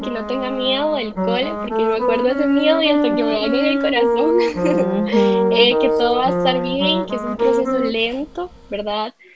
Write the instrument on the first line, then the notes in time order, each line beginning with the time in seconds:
bassoon
0.00 G#3
1.15 F#3
1.40 G#3
1.68 A3
1.98 B3
2.26 C#4
2.82 D4
3.40 C#4
3.94 A#3
4.55 F3
5.10 A#3
5.68 D#3
6.24 F3
6.78 F#3
7.08 G#3
7.38 A#3
7.63 C4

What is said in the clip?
Que no tenga miedo del cole, porque yo me acuerdo de ese miedo y hasta que me haga en el corazón, eh, que todo va a estar bien, que es un proceso lento, ¿verdad?